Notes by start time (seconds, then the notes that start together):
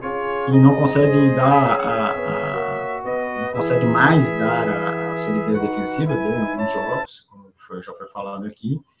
0.00 C#4 F4 G#4 C#5
0.48 C4 D#4 D#5
1.00 G#3 G#4 C5
1.51 C#4 C#5 E5
1.78 F#5
1.89 E5
2.15 B3
2.52 A#3 F#4
3.03 B3 B4 D#5
3.54 E3 G#4 E5
5.53 D#4 F#4 F#5
6.05 E4 G#5
6.33 D#4
6.54 C#4 C#5 A5